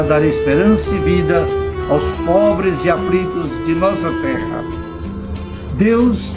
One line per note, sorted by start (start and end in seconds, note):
0.00 0.84 A4
0.84 1.72 G4
1.73 2.17 F#4
2.17 2.60 E4
2.60 3.47 F#4
3.47 5.24 E4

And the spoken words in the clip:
dar esperança e vida aos pobres e aflitos de nossa terra. Deus